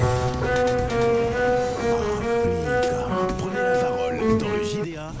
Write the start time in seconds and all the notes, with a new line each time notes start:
0.00 B2
0.44 B3
0.88 A#3
1.32 B3
1.79 A#3
2.00 G#3
2.21 A#3
2.64 B3
3.08 F#3
3.52 B3
4.20 A3
4.42 G#3